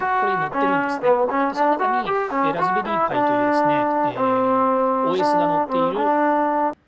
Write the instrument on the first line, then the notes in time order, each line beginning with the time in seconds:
trombone
0.00 F#4
0.53 C#4
1.01 B3
1.29 C#4
1.54 D4
1.79 F#4
2.06 G4
2.30 C#4
2.59 F#4
2.85 E4
3.11 D4
4.16 C4
5.17 D4
5.68 C4
5.96 D4